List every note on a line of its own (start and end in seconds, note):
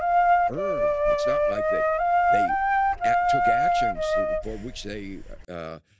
0.00 0.49 F5
0.56 1.53 D5
1.53 1.98 D#5
1.98 2.47 F5
2.47 2.95 G5
3.00 3.95 F5
3.95 4.43 D#5